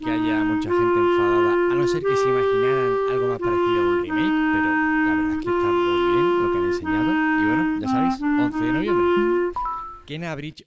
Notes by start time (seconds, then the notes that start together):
0.00 D#4
0.66 F4
2.01 G4
3.39 F4
4.06 D#4
5.43 F4
6.82 D#4
7.81 C4
8.18 D4
8.49 D#4
8.84 F4